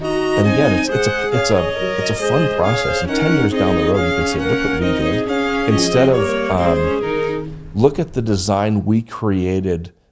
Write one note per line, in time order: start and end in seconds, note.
0.00 0.43 D#4
0.00 0.44 F#4
0.00 0.84 D#5
0.00 0.44 A#5
0.43 0.86 C4
0.43 0.88 D#4
0.43 0.88 G#5
0.84 1.32 G#3
0.84 1.75 G#4
0.84 1.28 C5
0.91 1.31 F#5
1.31 1.76 C#4
1.31 2.19 C#5
1.31 1.53 F5
1.56 2.63 D#5
1.75 2.18 F#3
1.75 2.19 A#4
2.18 2.62 G#3
2.18 3.04 G#4
2.18 2.62 C5
2.62 3.07 C#4
2.62 2.84 C#5
2.62 3.06 F5
2.85 3.07 C5
3.04 3.48 C#4
3.04 3.50 D#4
3.04 3.49 A#4
3.04 3.51 F#5
3.49 3.94 C4
3.49 3.94 D#4
3.49 4.37 G#4
3.49 3.94 D#5
3.94 4.80 C#4
3.94 4.37 C#4
3.94 4.37 F5
4.37 4.81 A#3
4.37 5.02 A#4
4.37 4.81 F#5
4.80 5.25 C4
4.80 5.23 D#4
4.80 5.25 D#5
5.02 6.12 G#4
5.26 5.70 C#4
5.26 5.90 C#4
5.26 5.70 F5
5.70 6.12 F3
5.70 6.12 D#5
5.90 6.12 C4
6.12 6.55 G3
6.12 6.55 A#3
6.12 6.56 A#4
6.12 6.56 C#5
6.55 7.01 G#3
6.55 6.77 C4
6.55 7.44 G#4
6.55 7.00 C5
6.81 7.02 C#4
7.00 7.45 D#3
7.00 7.46 D#4
7.00 7.44 A#4